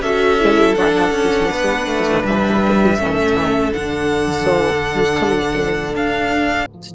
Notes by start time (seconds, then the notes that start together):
0.00 C#4 F#4 A4 E5
0.39 E4
0.75 D4 F#5
1.11 C#4
1.51 B3 B4
1.86 A3
2.23 G3 E5
2.98 A3 C#4 A4
3.72 D3 D4 F#5
5.94 D4 F5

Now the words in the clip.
family member i have who's muslim was my uncle but he was out of town. Mm-hmm. so he was coming in to